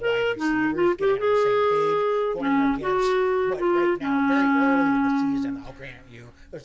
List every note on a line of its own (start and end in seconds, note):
0.00 0.36 A#4
0.36 0.74 D#4
0.74 0.94 F4
0.98 1.18 G4
1.18 2.37 G#4
2.37 2.77 C#4
2.80 3.57 F#4
3.57 3.97 F4
4.00 5.61 C#4